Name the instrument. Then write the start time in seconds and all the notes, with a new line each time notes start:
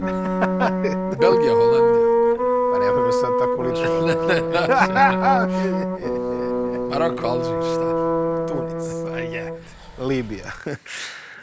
bassoon
0.00 F#3
1.17 A#3
2.36 B3
3.59 E3
4.77 F#3
6.01 B2
7.18 E3